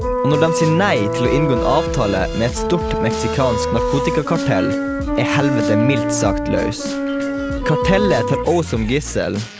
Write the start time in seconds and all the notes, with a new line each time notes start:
0.00 B3
0.83 E3
2.54 A3
3.36 B3
4.23 C#4
5.05 D4
6.78 C#4
7.61 B3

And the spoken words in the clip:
Og når de sier nei til å inngå en avtale med et stort meksikansk narkotikakartell, er helvete mildt sagt løs. Kartellet tar O som gissel,